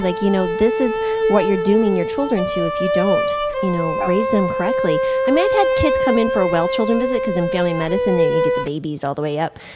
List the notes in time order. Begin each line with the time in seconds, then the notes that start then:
0.00 A4
2.35 D5
3.53 C5
7.87 B4